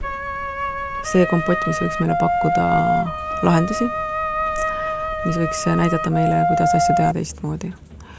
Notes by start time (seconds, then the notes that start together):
0.01 C#5
1.03 D#5
2.06 F5
3.05 D#5
6.10 F5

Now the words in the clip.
see kompott, mis võiks meile pakkuda lahendusi, mis võiks näidata meile, kuidas asju teha teistmoodi.